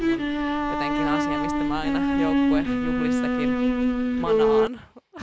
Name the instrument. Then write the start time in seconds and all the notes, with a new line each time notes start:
viola
0.00 E4
0.18 D4
1.83 C#4
2.65 B3
4.26 A3